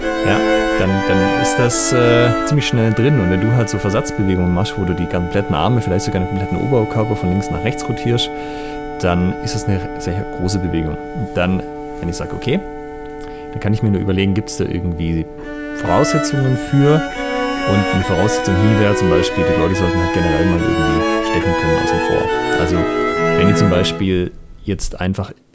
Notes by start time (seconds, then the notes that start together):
0.00 A3 E4 C5 F#5
0.83 B3 D4 B4 G5
1.69 C#4 E4 A4 E5
2.57 D4 F#5
4.25 D3
15.44 D4
15.86 E5
16.30 F#5
16.68 C#4
17.13 B3 C#4 C#5
17.59 A#3
17.99 B3 D#4 B4
18.43 C#4 E4
18.86 D#4 F#4
19.27 B3 D#4
19.72 E4 G#5
20.13 D#4
20.55 A3 C#5 F#5
20.99 G#5
21.23 A5
21.41 B3 B4 G#5
21.86 A4
22.28 B2 D#4 F#5
22.72 G#4 E5
23.15 E3 B3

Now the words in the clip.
ja, dann, dann ist das äh, ziemlich schnell drin. Und wenn du halt so Versatzbewegungen machst, wo du die kompletten Arme, vielleicht sogar den kompletten Oberkörper von links nach rechts rotierst, dann ist es eine sehr große Bewegung. Und dann, wenn ich sage, okay, dann kann ich mir nur überlegen, gibt es da irgendwie Voraussetzungen für? Und eine Voraussetzung hier wäre zum Beispiel, die Leute sollten halt generell mal irgendwie stechen können aus dem Vor. Also, wenn die zum Beispiel jetzt einfach